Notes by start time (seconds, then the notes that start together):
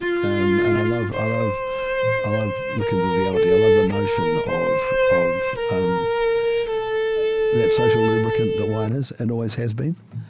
0.00 F4
1.12 C5
2.78 A#4
3.34 A4
3.91 A#4
4.46 C5
5.56 A#4
6.66 A4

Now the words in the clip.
Um, and yep. I love, I love, I love the conviviality. I love the notion of of um, that social lubricant that wine is and always has been.